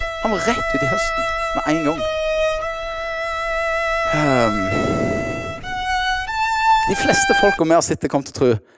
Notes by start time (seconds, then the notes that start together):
0.00 E5
1.98 D#5
2.62 E5
5.62 F#5
6.27 A5
6.92 G5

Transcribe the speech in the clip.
Han var rett ut i høsten med en gang. Um, de fleste folka vi har sett kom til tro,